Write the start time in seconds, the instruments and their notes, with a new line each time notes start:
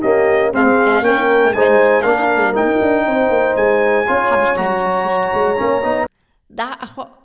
0.00 trombone A#3, tuba C#4, horn G4, trumpet D#5
0.52 tuba C4, trombone C4, horn G#4, trumpet F5
1.01 tuba A#3, trombone C#4, horn A#4, trumpet G5
1.53 tuba G#3, trombone D#4, horn C5, trumpet G#5
2.02 tuba A#3, trombone D4, horn A#4, trumpet F5
2.54 trombone D#4, tuba D#4, trumpet G5
2.81 tuba D4
3.06 tuba C4, horn C5
3.29 tuba A#3
3.55 tuba G#3, trumpet G#5
4.07 tuba C#4, trombone F4, horn C#5
4.55 tuba F#3, trombone F#4, trumpet A#5
5.33 tuba G#3
5.56 tuba A#3, trombone C#4
5.82 tuba B3, trombone D#4